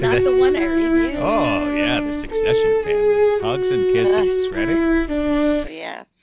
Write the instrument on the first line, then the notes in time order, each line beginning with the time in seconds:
viola
0.00 F#4
0.56 E4
1.11 D4
2.31 A4
2.83 G#4
3.40 F#4
4.54 E4
5.08 D4